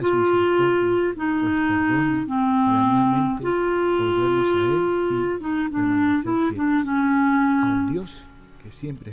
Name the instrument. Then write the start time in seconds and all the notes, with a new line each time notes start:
clarinet
0.00 F4
1.16 D#4
2.26 C4
3.42 F4
5.40 D#4
5.70 D4
6.23 E4
6.55 D4
6.83 C#4